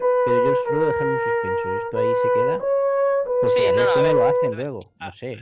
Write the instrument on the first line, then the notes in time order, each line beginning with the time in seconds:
horn
0.00 B4
0.65 A#4
1.93 B4
2.60 C#5
3.25 B4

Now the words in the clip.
pero yo suelo dejarlo en suspenso y esto ahí se queda. Porque Sí, a no, ver no, a ver, lo hacen a ver, luego, no sé.